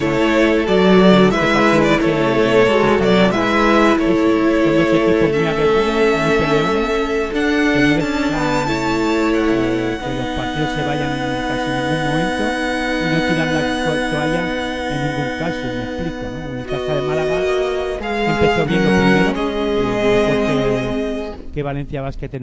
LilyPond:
<<
  \new Staff \with { instrumentName = "violin" } { \time 4/4 \tempo 4 = 90 cis''4 d''4 e''8. d''16 cis''4~ | cis''8 d''8 e''4 cis''2 | e''2. fis''4 | a''2 fis''2~ |
fis''1~ | fis''1~ | fis''4 dis''2 f''4 | fis''4 dis''2. | }
  \new Staff \with { instrumentName = "violin" } { \time 4/4 a'2 b'4 a'4~ | a'4 b'4 a'2~ | a'1~ | a'8 b'8 cis''2 b'4~ |
b'1~ | b'1~ | b'1 | ais'4 gis'2. | }
  \new Staff \with { instrumentName = "viola" } { \time 4/4 e'4 fis'4 e'2 | fis'4 e'2. | cis'2. d'4~ | d'4 e'2 dis'4~ |
dis'1~ | dis'1~ | dis'4 fis'2 gis'4 | cis'2 c'2 | }
  \new Staff \with { instrumentName = "cello" } { \time 4/4 a4 fis4 gis4 a4 | gis8 fis8 gis4 a2~ | a2. d'4 | cis'8 b8 a2 b4~ |
b1~ | b1~ | b2 ais4 gis4 | fis4 gis2. | }
>>